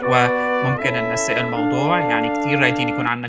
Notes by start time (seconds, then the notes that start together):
0.00 B3 F#4 B4 D5
0.75 C#4 E4 A4 E5
1.54 D4 F5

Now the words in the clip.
وممكن ننسق الموضوع. يعني كثير رايدين يكون عندنا